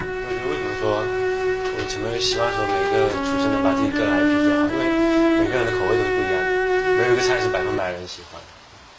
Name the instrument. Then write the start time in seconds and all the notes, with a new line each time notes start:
cello
0.00 F#4
2.32 G4
3.12 C#4
3.91 D4
4.69 E4
5.45 F#4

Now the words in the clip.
我觉得为什么说，我前面希望说每个厨师能把自己个人 IP 做好，因为 每个人的口味都是不一样的，没有一个菜是百分百人喜欢。